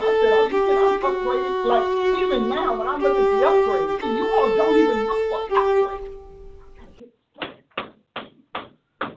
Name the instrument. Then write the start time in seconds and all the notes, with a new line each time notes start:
violin
0.00 A4
0.51 G4
1.01 F#4
2.99 G4
4.00 A4
5.48 G4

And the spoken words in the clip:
I said, oh, you can, I'm upgraded. Like, even now, when I look at the upgrades, see, you all don't even for upgrades.